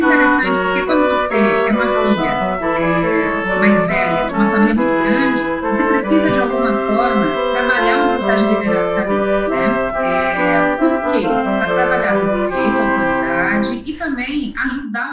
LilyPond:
<<
  \new Staff \with { instrumentName = "flute" } { \time 4/4 \tempo 4 = 139 b'4 cis''4 d''4 e''4 | d''4 e''4. d''8 cis''4 | d''4 e''4 cis''4 b'4~ | b'4 c''4 d''4 e''4~ |
e''2 f''4 e''4 | d''2 e''2 | d''4 e''4 f''8 e''8 d''4~ | d''4 c''2. | }
  \new Staff \with { instrumentName = "oboe" } { \time 4/4 fis'4 ais'4 b'4 cis''4 | b'2 a'8 gis'8 a'4~ | a'4 b'4 a'4 gis'4~ | gis'4 a'4 b'4 c''4~ |
c''1~ | c''4 b'4 c''4 g'4~ | g'2 c''2 | b'4 g'2. | }
  \new Staff \with { instrumentName = "clarinet" } { \time 4/4 d'4 fis'2 g'4 | fis'4 b4 e'2 | fis'4 b4 cis'8 d'8 e'4~ | e'2 g'2~ |
g'2 f'4 g'4 | a'4 g'2 c'4 | d'4 e'8 d'8 c'4 a'4 | g'8 f'8 e'2. | }
  \new Staff \with { instrumentName = "bassoon" } { \time 4/4 b4 fis4 b4 ais4 | b8 a8 gis8 fis8 e4 a8 gis8 | fis4 gis4 a4 e4~ | e4 a4 g4 c'4~ |
c'4 b4 a4 g4 | f4 g4 c4 c'4 | b4 c'8 b8 a8 g8 f4 | g4 c2. | }
>>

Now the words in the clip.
interessante porque quando você é uma filha é, mais velha de uma família muito grande, você precisa, de alguma forma, trabalhar um processo de liderança ali, né? É, por quê? Para trabalhar respeito, autoridade e também ajudar